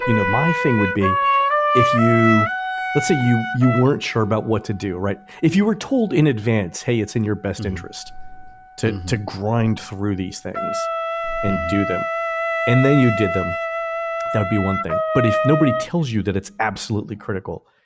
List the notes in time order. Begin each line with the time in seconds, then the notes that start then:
0.00 B4
1.01 C#5
1.49 D5
1.97 E5
2.46 F#5
3.60 E5
3.85 F#5
10.54 E5
14.89 D#5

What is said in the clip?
you know my thing would be if you let's say you you weren't sure about what to do right if you were told in advance hey it's in your best mm-hmm. interest to to mm-hmm. grind through these things and mm-hmm. do them and then you did them that would be one thing. But if nobody tells you that it's absolutely critical